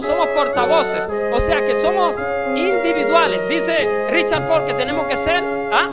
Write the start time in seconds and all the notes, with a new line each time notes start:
0.00 C#4 G#4 C#5 E5
0.52 F#3 A4 F#5
0.81 D#5
1.07 G#3 G#4 C5 D#5
2.16 C#4 C#5 F5
2.44 C4
2.69 A#3 A#4
2.97 G#3
3.23 F#3 D#5
3.78 G#3 G#4 C5
4.32 C#3 C#5 F5
4.86 C#4 G#4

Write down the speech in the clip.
somos portavoces, o sea que somos individuales. Dice Richard Paul que tenemos que ser ¿ah?